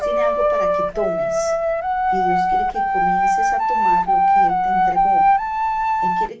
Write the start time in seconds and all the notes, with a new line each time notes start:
0.00 D5
0.94 E5
1.81 F#5
2.73 G5
3.59 A5
4.06 G5
4.48 F#5
4.95 G5
5.37 A5